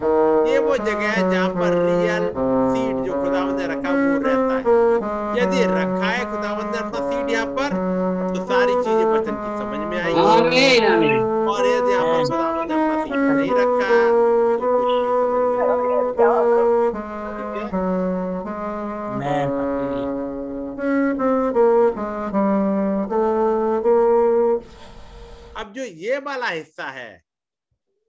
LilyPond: \new Staff \with { instrumentName = "bassoon" } { \time 4/4 \tempo 4 = 78 dis4 gis8 fis8 f4 c4 | cis4 cis'8 c'8 ais8 gis8 fis4 | gis4 cis4 fis4 b8 a8 | gis4 e4 a4 b4 |
e'8 dis'8 cis'8 b8 ais4 b4~ | b4 ais4 gis4 fis4 | gis4 cis2 cis'8 c'8 | ais8 gis8 g4 a4 ais4 | }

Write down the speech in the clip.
ये वो जगह है जहाँ पर रियल सीड जो खुदावन ने रखा वो रहता है यदि रखा है खुदावन ने अपना सीड यहाँ पर तो सारी चीज़ें बचन की समझ में आएँगी आमीन आमीन और यदि यहाँ पर. खुदावन ने अपना सीड नहीं रखा तो कुछ भी समझ में नहीं ठीक है. Hallelujah. अब जो ये वाला हिस्सा है